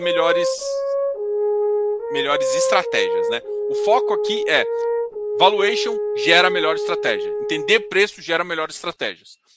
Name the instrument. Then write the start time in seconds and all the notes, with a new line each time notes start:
horn
0.00 C5
0.58 C#5
1.14 G#4
1.99 A#4
2.28 C5
2.82 A#4
3.44 G#4
4.54 A#4
5.12 G#4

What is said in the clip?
melhores melhores estratégias, né? O foco aqui é valuation gera melhor estratégia. Entender preço gera melhores estratégias.